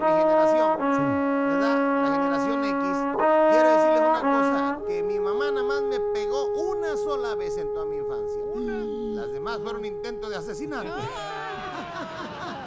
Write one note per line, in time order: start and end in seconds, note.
0.00 0.78 D#4
0.78 3.18 C#4
3.19 4.19 D#4
4.20 4.77 C#4
4.77 11.17 G#4